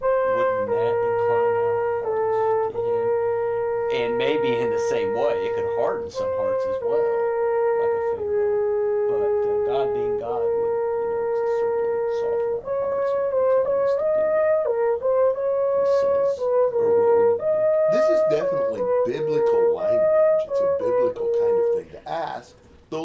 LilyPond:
\new Staff \with { instrumentName = "horn" } { \time 4/4 \tempo 4 = 88 c''4 ais'2 a'4 | ais'1~ | ais'4 c''4 ais'2 | gis'2. ais'4~ |
ais'2~ ais'8 cis''4 c''8 | cis''8 dis''4 ais'8 c''8 cis''4. | b'8 ais'4 dis''4. cis''8 b'8 | ais'4 dis''4 cis''8 b'8 ais'4 | }